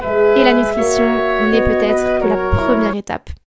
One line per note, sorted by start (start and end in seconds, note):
0.00 0.77 G#3
0.00 0.75 G#4
0.00 0.73 B4
0.00 1.48 E5
0.75 1.50 A#3
0.75 2.56 F#4
0.75 1.86 C#5
1.49 2.22 B3
1.49 2.21 D#5
1.86 2.20 B4
2.20 2.93 F#3
2.20 2.93 A#4
2.20 2.93 C#5
2.56 2.92 E4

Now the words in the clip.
Et la nutrition n'est peut-être que la première étape